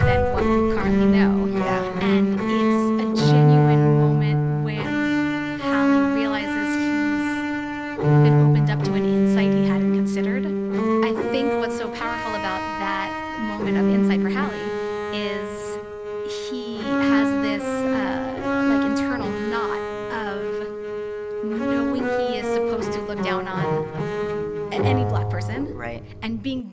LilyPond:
\new Staff \with { instrumentName = "double bass" } { \time 4/4 \tempo 4 = 75 b8 a8 g4 fis8 g8 a4 | d2 d'4 cis'4 | d'2 d4 g4~ | g4. a8 ais4 dis'4~ |
dis'4 g4 gis2~ | gis4 cis'4 c'4 cis'4 | gis2. cis'8 b8 | ais8 gis8 fis8 dis8 gis4 gis,4 | }